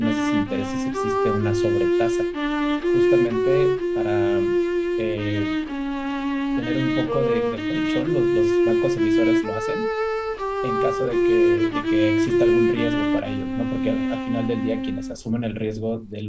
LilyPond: \new Staff \with { instrumentName = "viola" } { \time 4/4 \tempo 4 = 127 d'4 c'4 g'4 f'4~ | f'4 d'4 f'4 fis'4 | f'2. dis'4 | cis'2 dis'4 ais4 |
dis'4 f'2 e'4 | a'2 g'4. f'8~ | f'8 e'16 d'16 e'4 f'4 d'4 | c'1 | }